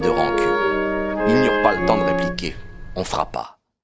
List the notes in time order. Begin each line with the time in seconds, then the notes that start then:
0.00 A#3 F4 A#4 C#5
0.30 G#3
0.59 G3 D#4
1.15 G#3 G#4 C5
1.75 F3 C#4 C#5